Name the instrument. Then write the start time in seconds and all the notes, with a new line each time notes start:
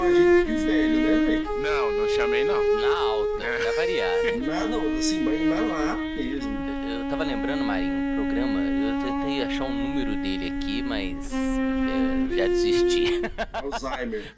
viola
0.00 F4
0.45 D#4
1.44 G#4
3.42 A#4
4.40 D#4
6.38 C#4
11.30 C4
12.30 F4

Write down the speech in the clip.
a gente de velho, né, velho? Não, não chamei, não. Na alta, é. pra variar, né? Na, não, assim, mas na lata mesmo. Eu, eu tava lembrando, Marinho, um programa, eu tentei achar o um número dele aqui, mas eu já desisti. Alzheimer,